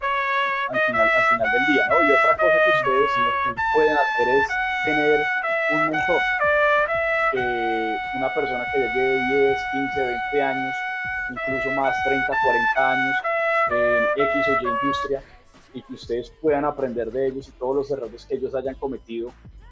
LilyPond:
\new Staff \with { instrumentName = "trumpet" } { \time 4/4 \tempo 4 = 127 cis''4. dis''8 e''4 fis''4 | e''4 dis''4 cis''4. a''8~ | a''4. fis''2 e''8~ | e''8 fis''4 d''4 e''4 fis''8~ |
fis''1~ | fis''1 | e''4 fis''4 a''4 fis''4 | e''4 d''4 e''4 cis''4 | }